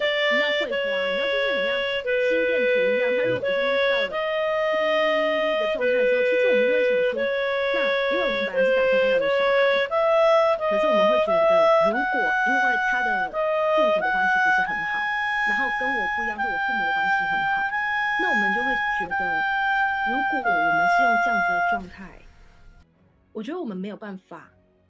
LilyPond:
\new Staff \with { instrumentName = "clarinet" } { \time 4/4 \tempo 4 = 88 d''4 cis''2 b'4~ | b'4 cis''4 dis''2~ | dis''8 b'2 cis''4.~ | cis''8 c''4 cis''4 e''4 dis''8~ |
dis''8 e''4 fis''2 dis''8~ | dis''8 fis''4 gis''2~ gis''8 | g''2 gis''2 | g''2 f''2 | }